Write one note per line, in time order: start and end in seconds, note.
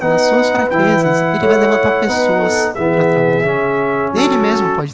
0.00 0.69 B3
0.00 0.69 D#4
0.00 1.39 B4
0.00 0.69 F#5
0.70 1.39 E3
0.70 2.07 E4
0.70 1.04 G5
1.04 2.74 F#5
1.39 2.07 A3
1.39 2.06 C#5
2.06 2.76 B3
2.06 2.76 D#4
2.06 2.39 B4
2.39 2.73 A4
2.74 3.44 E3
2.74 3.43 B3
2.74 4.13 G#4
2.74 4.12 E5
3.43 4.12 C#3
3.43 4.81 C#4
4.12 4.81 F#3
4.12 4.81 F#4
4.12 4.81 A4